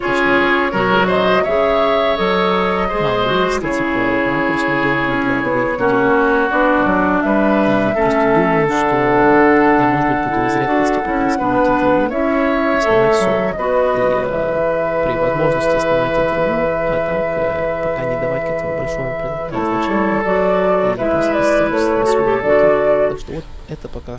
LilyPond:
<<
  \new Staff \with { instrumentName = "flute" } { \time 4/4 \tempo 4 = 83 cis''4. dis''8 e''4 dis''4~ | dis''4 cis''2.~ | cis''4 d''4 e''2 | fis''1~ |
fis''8. e''2 dis''4 e''16~ | e''1~ | e''2. cis''4 | d''4 e''8 d''8 cis''4 d''4 | }
  \new Staff \with { instrumentName = "oboe" } { \time 4/4 gis'4 ais'8 c''8 cis''2 | c''4 gis'2. | fis'2 b'4 a'4~ | a'2.~ a'8. b'16~ |
b'8. cis''2 b'4~ b'16~ | b'1~ | b'2. a'4~ | a'4 b'4. a'4. | }
  \new Staff \with { instrumentName = "clarinet" } { \time 4/4 f'4 fis'4 gis'4 a'4 | gis'8 fis'8 e'2. | cis'4 d'2 cis'4 | d'2~ d'16 e'8 fis'8 e'8 d'16~ |
d'8. e'4 a'4 fis'4 gis'16~ | gis'1~ | gis'2. e'4 | fis'4 e'4. fis'16 g'16 fis'4 | }
  \new Staff \with { instrumentName = "bassoon" } { \time 4/4 cis'4 fis4 cis4 fis4 | gis4 cis2 cis'8 b8 | ais4 b8 fis8 g4 a4 | d2~ d8. d'8 cis'8 b16~ |
b8. cis'4 a8 fis8 b4 e16~ | e1~ | e2. a8 g8 | fis4 gis4 a4 d4 | }
>>